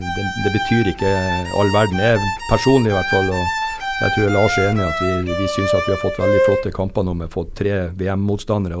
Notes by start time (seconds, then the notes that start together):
0.00 G5
0.98 A5
1.44 A#5
1.92 G5
2.14 A5
2.39 A#5
2.89 G5
3.31 A5
3.80 G5
4.27 F5
4.75 E5
5.26 D5
6.19 C5